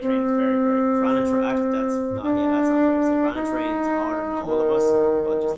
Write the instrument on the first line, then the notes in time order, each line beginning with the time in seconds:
bassoon
0.00 C4
2.21 D4
3.34 D#4
4.44 D#3